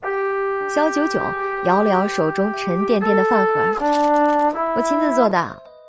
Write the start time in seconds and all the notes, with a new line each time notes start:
0.03 G4
3.01 A4
3.79 D4
4.54 E4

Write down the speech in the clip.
萧九九摇了摇手中沉甸甸的饭盒，我亲自做的，